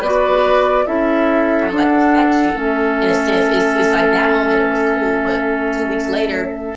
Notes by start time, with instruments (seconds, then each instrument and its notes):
0.00 bassoon B3, clarinet F#4, oboe B4, flute D5
0.85 bassoon C#4, clarinet E4, oboe A4, flute E5
1.71 bassoon D4, clarinet D4, flute F#5
2.53 bassoon A3, clarinet C#4, flute E5